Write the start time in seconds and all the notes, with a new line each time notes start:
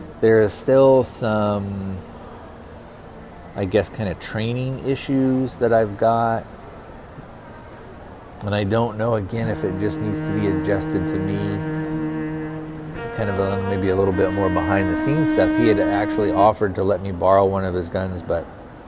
0.00 A#3
9.42 D#3
12.96 A#3
14.12 D#4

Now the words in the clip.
There is still some I guess, kind of training issues that I've got. And I don't know, again, if it just needs to be adjusted to me. Kind of a, maybe a little bit more behind the scenes stuff. He had actually offered to let me borrow one of his guns, but,